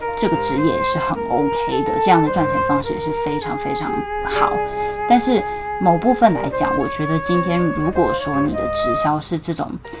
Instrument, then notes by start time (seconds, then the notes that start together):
flute
0.00 A#4
0.57 C5
1.15 A#4
1.71 A4
2.26 C5
2.84 A#4
3.40 G#4
6.21 A#4
6.51 C5
6.78 C#5
7.94 C5
8.18 C#5
8.52 D#5